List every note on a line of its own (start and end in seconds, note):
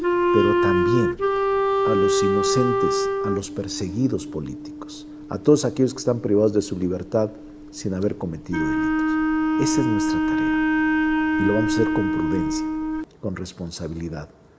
0.00 1.13 F4
1.18 3.41 G4
3.41 8.50 D4
8.50 13.03 D#4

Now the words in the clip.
pero también a los inocentes, a los perseguidos políticos, a todos aquellos que están privados de su libertad sin haber cometido delitos. Esa es nuestra tarea y lo vamos a hacer con prudencia, con responsabilidad,